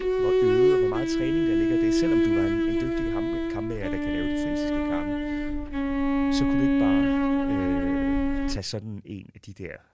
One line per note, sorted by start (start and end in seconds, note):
0.00 0.94 F#4
0.94 3.79 E4
3.82 5.71 D4
5.71 8.57 C#4